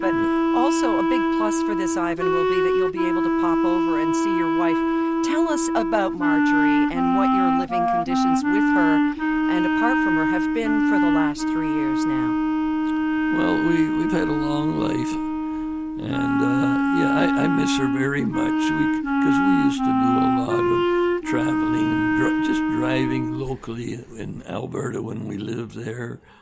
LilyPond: \new Staff \with { instrumentName = "clarinet" } { \time 4/4 \tempo 4 = 82 e'2. fis'4 | e'1~ | e'8 d'4 c'4 ais8 c'8 d'8~ | d'8 dis'2 d'4 dis'8~ |
dis'1~ | dis'2 cis'2~ | cis'4 dis'4 cis'4 c'4 | f'4 dis'2. | }